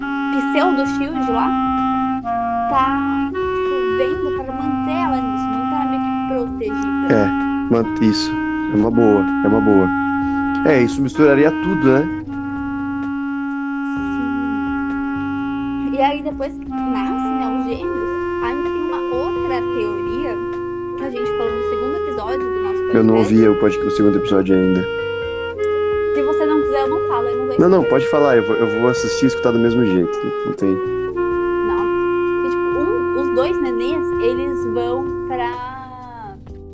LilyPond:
\new Staff \with { instrumentName = "clarinet" } { \time 4/4 \tempo 4 = 54 cis'4 c'4 ais8 cis'8 fis'4 | c'2 cis'4 dis'4 | cis'2 dis'4 cis'4~ | cis'2. c'4 |
f'2. gis'4 | fis'4 gis'4 ais'4 gis'4~ | gis'4 ais'2 gis'8 fis'8 | f'1 | }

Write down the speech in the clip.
pseudo Shield lá tá, vendo para manter ela nisso, manter ela meio que protegida. É, isso. É uma boa, é uma boa. É, isso misturaria tudo, né? Sim. E aí depois que nasce, né, os gêmeos, ainda tem uma outra teoria que a gente falou no segundo episódio do nosso podcast. Eu não ouvi o, pod- o segundo episódio ainda. Se você não quiser, eu não falo, eu não dou Não, não, pode falar. Eu vou, eu vou assistir e escutar do mesmo jeito. Não tem. Não. Que, tipo, um, os dois nenês, eles vão pra.